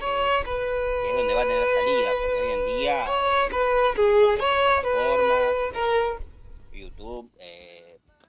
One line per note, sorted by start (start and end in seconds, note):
0.00 0.44 C#5
0.45 3.06 B4
3.06 3.50 C#5
3.52 3.95 B4
3.96 4.39 G#4
4.39 4.83 C#5
4.83 5.71 B4
5.73 6.17 A#4